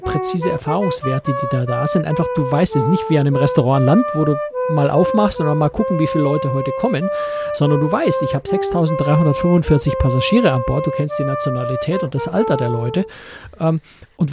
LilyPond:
\new Staff \with { instrumentName = "saxophone" } { \time 4/4 \tempo 4 = 146 fis'4 b'8 a'8 b'8 d''8 cis''4 | d''4 b'4. a'4. | b'4 d''2 b'4 | c''4 b'4 c''2~ |
c''4 d''4. b'4 c''8~ | c''8 g'4 c''2 ais'8 | c''2. d''4~ | d''4 c''8 ais'8 a'2 | }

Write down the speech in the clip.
präzise Erfahrungswerte, die da da sind. Einfach, du weißt es nicht wie an einem Restaurant Land, wo du mal aufmachst und dann mal gucken, wie viele Leute heute kommen, sondern du weißt, ich habe 6.345 Passagiere an Bord, du kennst die Nationalität und das Alter der Leute ähm, und